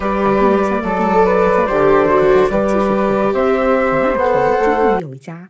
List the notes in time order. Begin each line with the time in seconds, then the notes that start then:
0.00 G3 G4 B4 D5
0.83 F#3 A4
1.25 B4
1.66 D3 G4 C5
2.08 F#4
2.49 G3 G4 B4
3.33 C4 C5 E5
4.15 B3 A4 F#5
4.59 A3